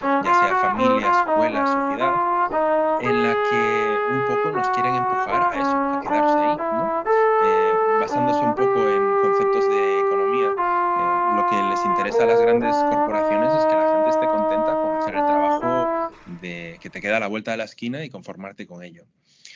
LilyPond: \new Staff \with { instrumentName = "trombone" } { \time 4/4 \tempo 4 = 119 cis'8 f'8 fis'8 c'8 f'8 dis'8 cis'4 | f'4 dis'4 gis'2~ | gis'4 fis'4. f'8 cis'4 | d'4 e'4 a'2 |
d'4 g'2.~ | g'4 f'2. | ais4 d'4 dis'2~ | dis'2 d'4 e'4 | }